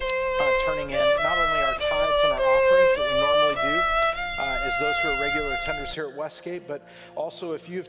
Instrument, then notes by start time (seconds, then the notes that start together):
violin
0.00 C5
0.92 D5
1.17 E5
1.80 D5
2.37 C5
2.95 D5
3.55 E5
4.14 F5